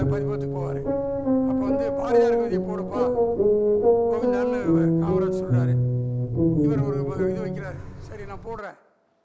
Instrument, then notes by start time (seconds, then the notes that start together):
tuba
0.00 C#3
0.85 C#4
1.24 C4
1.67 C#4
2.09 A#3
2.50 F#3
2.95 B3
3.15 A#3
3.37 G#3
3.82 A#3
4.21 B3
4.64 E3
5.07 F#3
5.49 B2
6.36 E3
6.54 D3
6.73 C#3
7.17 F#3